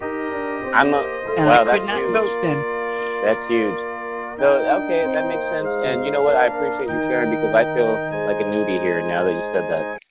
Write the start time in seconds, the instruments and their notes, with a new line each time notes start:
0.00 tuba D#4, trombone G4, horn A#4, trumpet D#5
0.31 tuba D4
0.62 tuba C4, horn C5
0.93 tuba A#3
1.26 tuba A3, trombone F4
1.87 tuba A#3, horn A#4, trumpet D5
4.37 trombone D#4, tuba D#4, trumpet G5
4.68 tuba D4
5.01 tuba C4, horn C5
5.31 tuba A#3
5.58 tuba G#3, trumpet F5
6.24 tuba A#3, trombone D4, horn A#4
6.85 tuba D#3, trombone D#4, trumpet G5
8.10 tuba G#3, horn C5, trumpet G#5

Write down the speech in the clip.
I'm a, And Wow, I that's could not huge. vote then. That's huge. So okay, that makes sense. And you know what? I appreciate you sharing because I feel like a newbie here now that you said that,